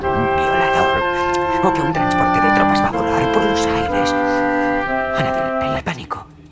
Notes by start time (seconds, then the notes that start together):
0.00 E4 G4 C5 G5
0.97 F4 A5
1.44 E4
1.93 F3 D4 D5 G5
2.39 G3
2.89 A3 E4 C5 F5
3.85 B3 D4 G4
4.85 C4 E5